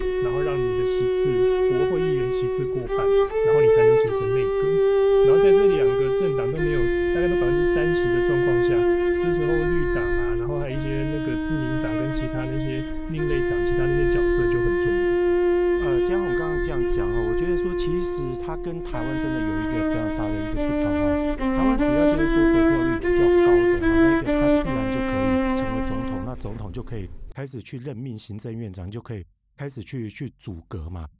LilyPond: \new Staff \with { instrumentName = "viola" } { \time 4/4 \tempo 4 = 73 fis'2.~ fis'8 g'8 | a'4 g'2. | f'1~ | f'4 dis'2. |
f'1~ | f'2. dis'4~ | dis'4 d'4 c'8 d'8 e'4 | f'4 e'8 d'8 c'2 | }